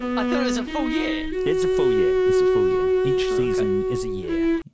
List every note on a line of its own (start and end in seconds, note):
0.00 0.66 B3
0.67 1.32 D#4
1.32 4.28 F#4
4.28 4.61 E4